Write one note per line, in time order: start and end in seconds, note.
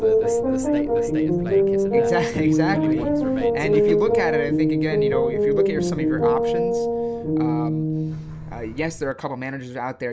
0.00 0.21 A3
0.22 0.43 A#3
0.43 0.64 C4
0.64 0.85 D4
0.87 1.08 A#3
1.08 1.27 D#3
1.27 1.48 F3
1.49 1.90 G3
1.90 2.33 A#3
2.35 2.73 D#3
2.73 2.94 D#4
3.02 3.20 D4
3.20 3.40 C4
3.40 3.62 A#3
3.63 4.05 G#3
4.07 4.47 A#3
4.47 4.89 D#3
4.89 5.10 G#3
5.11 5.32 A#3
5.32 5.53 G#3
5.53 5.75 G3
5.76 5.95 F3
5.95 6.17 D#3
6.19 7.24 A#3
7.24 8.09 D#3